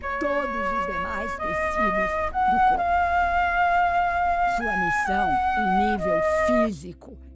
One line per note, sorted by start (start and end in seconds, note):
0.01 1.38 C#5
1.38 2.30 D#5
2.31 2.77 F#5
2.77 4.59 F5
4.59 5.05 G#5
5.05 5.97 F#5
5.98 6.67 D#5